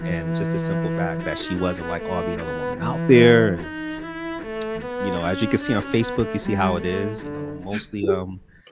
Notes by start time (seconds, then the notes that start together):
0.00 E3
1.22 E4
1.42 D#4
1.57 C#4
1.79 B3
1.99 A3
2.41 B3
2.77 E3
3.62 D#4
4.02 E4
4.42 A3
4.81 B3
5.20 C#4
5.60 D4
5.82 C#4
5.99 B3
6.20 A3
6.45 G3
6.78 A3
7.21 D3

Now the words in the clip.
And just the simple fact that she wasn't like all the other women out there. And you know, as you can see on Facebook, you see how it is, you know, mostly um